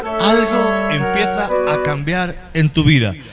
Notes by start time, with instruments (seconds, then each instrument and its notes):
0.00 bassoon A3, clarinet A4, oboe C#5, flute E5
0.49 bassoon G3
0.97 bassoon F#3, clarinet A#4, flute F#5
1.47 bassoon B3, clarinet F#4, oboe B4, flute D5